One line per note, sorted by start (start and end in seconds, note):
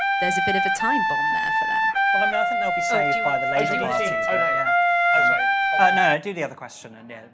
0.00 0.77 G5
0.79 1.94 A5
1.94 2.32 G5
2.32 3.86 F5
3.89 4.65 E5
4.65 5.38 F5
5.38 6.14 G5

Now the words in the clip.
there's a bit of a time bomb there for them. Well, I mean, I think they'll be Oh, saved you by want- the oh, Labour do you want Party. to- Oh, but no. Yeah. Oh, sorry. Uh, no, no, do the other question and yeah.